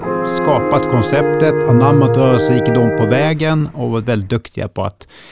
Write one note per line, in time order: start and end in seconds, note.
0.00 0.56 F3
0.00 1.12 C4
0.00 2.23 F4
0.00 2.22 G#4
0.57 1.08 D#3
1.08 1.64 D3
1.08 3.34 A#3
1.67 2.20 A#2
2.20 3.31 D#3
2.20 3.34 D#4
2.20 3.33 G4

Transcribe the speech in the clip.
skapat konceptet, anammat rörelserikedom på vägen och varit väldigt duktiga på att